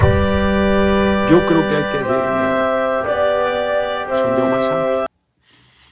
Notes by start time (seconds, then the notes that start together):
0.00 G3 G4 B4 D5
2.01 C4 C5
2.07 E5
3.04 B3 D5
4.06 C4 C5 E5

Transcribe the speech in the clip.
Yo creo que hay que hacer una, un sondeo más amplio.